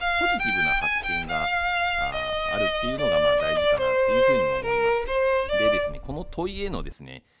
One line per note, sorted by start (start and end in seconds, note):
0.00 0.39 F5
0.39 0.81 G5
0.81 1.02 G#5
1.03 1.24 G5
1.28 2.12 F5
2.12 2.96 D#5
2.98 3.40 D5
3.40 3.57 D#5
3.57 3.78 D5
3.78 4.62 C5
4.62 5.04 A#4
5.06 5.48 C5
5.48 5.90 D5